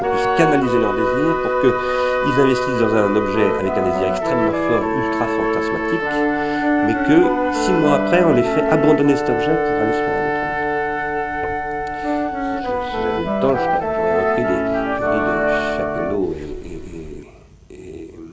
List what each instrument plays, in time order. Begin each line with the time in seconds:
0.00 bassoon A#3, clarinet F#4, oboe C#5, flute F#5
0.60 bassoon B3, oboe B4, flute D#5
3.32 bassoon A3
3.61 bassoon G#3, clarinet B3, flute E5
3.92 bassoon F#3
4.20 bassoon E3, clarinet E4, oboe A4
4.51 oboe G#4, flute D5
4.79 bassoon A3, oboe A4, flute C#5
5.99 bassoon D3, clarinet D4, flute F#5
6.60 bassoon D4
6.92 bassoon C#4
7.21 bassoon B3, oboe B4
7.53 bassoon A3
7.81 bassoon G3, flute E5
8.41 bassoon A3, clarinet C#4, oboe A4
9.00 bassoon D3, clarinet D4, flute F#5
12.02 bassoon D4
12.31 bassoon C#4
12.63 bassoon B3, oboe B4
12.91 bassoon A3
13.23 bassoon G3, flute E5
13.51 bassoon E3, oboe G4, flute F#5
13.67 flute G5
13.79 bassoon A3, oboe A4, flute E5
14.09 clarinet B3
14.39 bassoon A2, clarinet C#4
14.73 oboe G4
14.85 flute D5
14.99 bassoon D3, clarinet A3, oboe F#4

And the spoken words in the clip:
on puisse canaliser leur désir pour qu'ils investissent dans un objet avec un désir extrêmement fort, ultra fantasmatique, mais que six mois après, on les fait abandonner cet objet pour aller sur un autre objet. si j'avais eu le temps, j'aurais repris des théories de Chapello et,